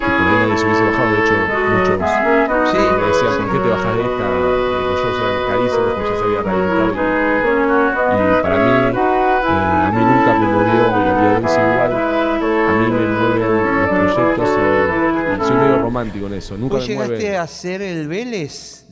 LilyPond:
<<
  \new Staff \with { instrumentName = "flute" } { \time 4/4 \tempo 4 = 121 cis''2. dis''4 | e''4 dis''4 cis''2 | dis''1~ | dis''4 cis''4 b'4 cis''4 |
dis''4 e''4 fis''4 gis''4 | a''4 gis''4 fis''4 e''4~ | e''4 cis''4 b'4 cis''4 | d''4 cis''8 b'4. a'4 | }
  \new Staff \with { instrumentName = "oboe" } { \time 4/4 gis'4 a'2. | gis'4 fis'8 b'4. ais'4 | b'1~ | b'4 ais'4 gis'4. fis'8~ |
fis'8 b'8 cis''4 b'2 | a'4 b'4. a'8 gis'4 | b'4 a'4 b'4 a'4~ | a'8 gis'8 a'4. gis'8 e'4 | }
  \new Staff \with { instrumentName = "clarinet" } { \time 4/4 e'2. fis'4 | b8 cis'8 dis'8 e'16 fis'16 gis'4 fis'4~ | fis'1 | gis'4 fis'8 e'8 dis'4 cis'4 |
b8 dis'8 gis'4 fis'4 e'8 dis'8 | e'2 dis'4 b4 | e'1 | d'8 e'8 fis'4 e'8. d'16 cis'4 | }
  \new Staff \with { instrumentName = "bassoon" } { \time 4/4 cis'8 b8 a2 gis8 fis8 | gis8 ais8 b8 gis8 e8 cis8 fis4 | b,2. b8 ais8 | gis4 fis4 gis4 ais4 |
b4 cis'4 dis'4 e'4 | cis'4 b8 a8 b4 e4 | gis4 a4 gis4 a8 cis'8 | fis8 e8 d4 e4 a,4 | }
>>